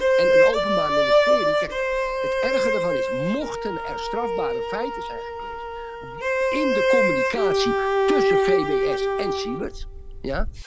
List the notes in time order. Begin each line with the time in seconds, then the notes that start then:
0.00 C5
0.53 D5
1.70 C5
3.40 A#4
6.21 C5
7.36 G4